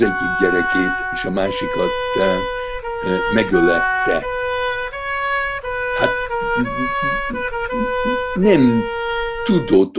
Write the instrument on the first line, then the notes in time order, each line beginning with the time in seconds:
oboe
0.00 F#4
1.44 B4
2.83 A#4
3.51 F#4
4.21 B4
4.91 C#5
5.63 B4
6.29 A#4
6.63 C#5
7.33 B4
7.51 A#4
7.68 B4
8.42 A#4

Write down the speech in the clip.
egyik gyerekét, és a másikat megölette. Hát nem tudott